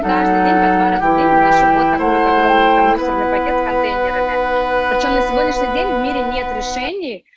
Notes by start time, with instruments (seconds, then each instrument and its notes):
0.00 bassoon F#3, clarinet D#4, oboe A4, flute F#5
0.99 bassoon E3, clarinet E4, oboe G4, flute G5
1.98 bassoon A3, oboe C5, flute F#5
2.47 flute G5
2.97 bassoon B3, oboe B4, flute F#5
3.95 clarinet D#4